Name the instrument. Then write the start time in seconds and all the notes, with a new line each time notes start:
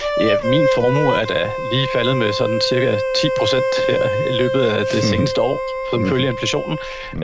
violin
0.00 D5
0.41 C5
0.80 B4
1.23 C5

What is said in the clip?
Ja, min formue er da lige faldet med sådan cirka 10 procent her i løbet af det mm. seneste år, som mm. følge af inflationen, mm.